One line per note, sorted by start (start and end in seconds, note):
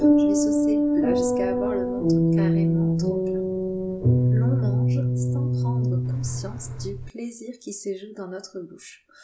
0.00 1.02 D4
1.02 2.01 B3
2.01 3.00 E3
3.00 4.02 F#3
4.04 6.07 B2